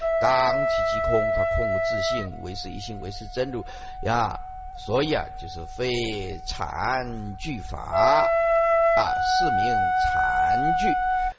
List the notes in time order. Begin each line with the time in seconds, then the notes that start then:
0.00 E5
2.25 F#5
7.90 E5
9.04 F#5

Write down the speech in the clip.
当体即空，它空无自性，唯是一性，唯是真如呀。所以啊，就是非禅具法啊，是名禅具。